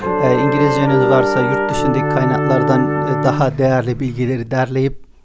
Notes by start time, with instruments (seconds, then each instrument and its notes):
0.00 tuba F#3, trombone D4, horn A4, trumpet C5
0.86 tuba G3, horn G4, trumpet A#4
1.70 tuba D3, horn F#4, trumpet A4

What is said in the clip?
e, İngilizceniz varsa yurt dışındaki kaynaklardan e, daha değerli bilgileri derleyip